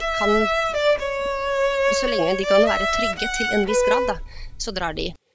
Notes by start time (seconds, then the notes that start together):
0.00 E5
0.73 D5
0.99 C#5
2.43 D5
2.67 E5
3.16 F#5
3.67 B4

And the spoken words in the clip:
kan så lenge de kan være trygge til en viss grad, da, så drar de.